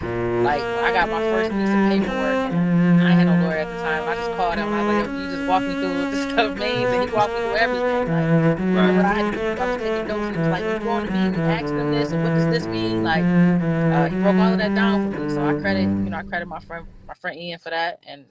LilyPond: \new Staff \with { instrumentName = "cello" } { \time 4/4 \tempo 4 = 119 ais,4 ais4 a4 g4 | c'4 f2 ais4~ | ais4 gis4 cis'2~ | cis'4 b4 ais4 b4 |
e4 fis4 gis8 a8 b8 a8 | gis8 e8 a8 gis8 fis8 e8 d4 | e4 a,4 f4 e4 | fis4 g4 d4 g,4 | }